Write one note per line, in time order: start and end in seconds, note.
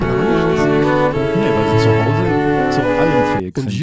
0.00 0.27 F#3
0.00 0.83 A3
0.00 0.55 C#4
0.00 1.11 F#4
0.27 0.55 E3
0.56 1.14 D3
0.56 1.12 D4
0.83 1.11 B3
1.11 1.70 C#3
1.11 2.24 C#4
1.11 2.25 E4
1.11 2.81 A4
1.70 2.27 A2
2.25 2.55 D3
2.25 3.40 D4
2.25 2.82 F#4
2.56 2.81 C4
2.81 3.38 B3
2.81 3.40 G#4
2.81 3.38 B4